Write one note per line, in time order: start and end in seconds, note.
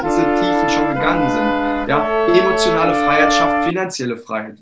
0.00 0.96 D4
0.00 0.46 F4
0.00 0.94 A4
0.00 1.86 F5
0.49 0.95 E4
0.94 1.87 G#3
0.94 1.87 D4
0.94 1.87 B4
1.87 2.79 A3
1.87 3.71 A4
1.87 2.80 C#5
1.87 2.79 E5
2.79 3.71 D4
2.79 3.71 D5
2.79 3.71 F5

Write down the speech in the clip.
diese Tiefen schon gegangen sind. Ja, emotionale Freiheit schafft finanzielle Freiheit.